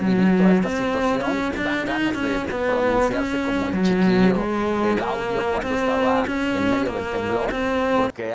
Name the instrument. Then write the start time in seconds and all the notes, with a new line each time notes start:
cello
0.00 F#3
0.63 C4
1.20 C#4
1.56 D4
1.87 D#4
2.14 C#4
2.51 B3
3.11 C#4
3.73 F#3
4.35 G#3
4.99 A#3
5.62 C4
6.27 C#4
6.86 A#3
7.51 C4